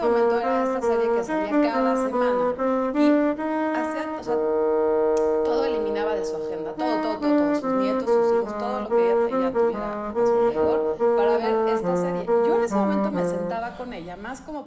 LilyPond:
\new Staff \with { instrumentName = "bassoon" } { \time 4/4 \tempo 4 = 142 ais4 c'4 ais4 dis'8 d'8 | c'4 b4 c'4 d'4 | dis'2 dis2~ | dis1 |
dis'4 d'4 c'4 ais4 | gis4 ais4 c'8 ais8 gis4 | ais4 dis4 ais4 a4 | f4 ais4 g4 f4 | }